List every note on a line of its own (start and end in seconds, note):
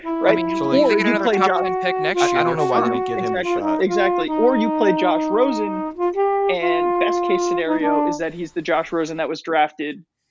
0.00 1.27 E4
1.27 2.11 F#4
2.11 2.54 F4
2.54 3.38 F#4
3.39 3.60 F4
3.60 3.81 D#4
3.85 4.24 F4
4.24 5.93 D#4
5.94 6.12 F4
6.12 6.54 G4
6.56 7.62 F4
7.64 7.80 D#4
7.80 8.22 D4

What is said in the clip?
right? I mean, so like, or you play top Josh, ten pick next year. I, I don't know why they don't give exactly, him a shot. Exactly. Or you play Josh Rosen, and best case scenario is that he's the Josh Rosen that was drafted,